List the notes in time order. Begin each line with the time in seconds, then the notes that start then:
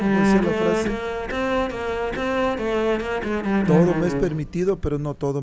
0.00 G3
0.43 A3
0.86 A#3
1.30 C4
1.70 A#3
2.16 C4
2.58 A3
3.00 A#3
3.23 G#3
3.44 G3
3.66 F3
3.86 D#3
4.06 C#3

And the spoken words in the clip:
¿cómo decía la frase? Todo me es permitido, pero no todo me conviene. todo me es permitido, pero no todo